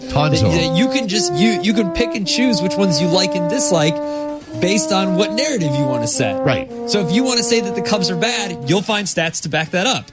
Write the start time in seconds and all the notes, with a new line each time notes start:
0.00 C4
1.10 F4
1.66 E4
2.24 D4
4.47 D#4
5.57 D4
6.12 C4
6.66 A#3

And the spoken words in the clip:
Tons that, of 'em. that you can just you you can pick and choose which ones you like and dislike based on what narrative you want to set. Right. So if you want to say that the Cubs are bad, you'll find stats to back that up.